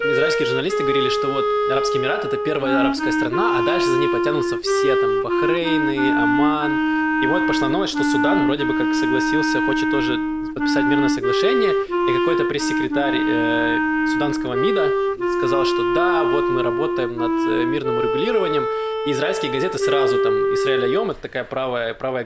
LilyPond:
\new Staff \with { instrumentName = "clarinet" } { \time 4/4 \tempo 4 = 91 ais'4 gis'2. | cis'8 dis'8 f'2 g'4 | f'8 dis'8 d'4 dis'2 | d'4 dis'2. |
d'4 g'4 f'4 dis'8 d'16 dis'16~ | dis'2 g'4 f'4~ | f'2 e'4 a'4~ | a'2 g'2 | }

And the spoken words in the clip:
израильские журналисты говорили, что вот Арабские Эмираты– это первая арабская страна, а дальше за ней потянутся все, там, Бахрейны, Оман. И вот пошла новость, что Судан вроде бы как согласился, хочет тоже подписать мирное соглашение, и какой-то пресс-секретарь э, суданского МИДа сказал, что да, вот мы работаем над э, мирным урегулированием, и израильские газеты сразу, там, Израиль Айом, это такая правая, правая